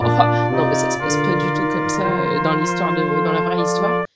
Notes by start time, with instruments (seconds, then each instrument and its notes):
0.00 tuba A#2, trombone D4, horn F4, trumpet D5
0.48 tuba C3, trombone D#4
0.99 tuba D3, trombone F4, horn A#4
1.52 tuba D#3
2.03 tuba F3, trumpet C5
3.06 horn A4
3.56 trumpet D5